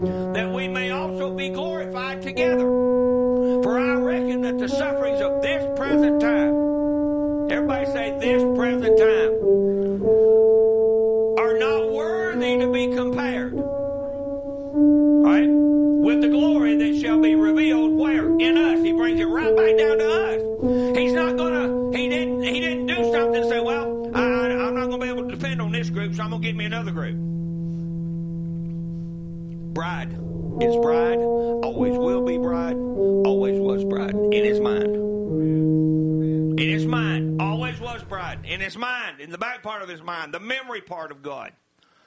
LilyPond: \new Staff \with { instrumentName = "tuba" } { \time 4/4 \tempo 4 = 51 fis2 b2 | cis'4 d'4. cis'8 b8 a8 | g8 a2 b4 cis'8~ | cis'8 d'2 dis'4 e'8~ |
e'8 a4 b2 ais8~ | ais8 b4 e2~ e8~ | e2 ais4 b4 | g4 gis4 dis2 | }